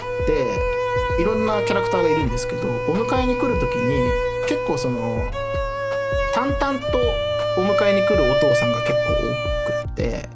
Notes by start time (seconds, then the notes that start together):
0.00 B4
1.50 A#4
2.28 B4
5.32 C#5
6.80 D5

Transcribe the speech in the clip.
っていろんなキャラクターがいるんですけどお迎えに来る時に結構その淡々とお迎えに来るお父さんが結構多くって。